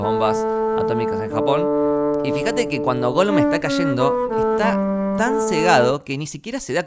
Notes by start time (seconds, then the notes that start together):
0.00 A3
1.29 D3
3.26 D4
3.62 C#4
3.96 B3
4.28 A3
4.60 G3
5.24 A3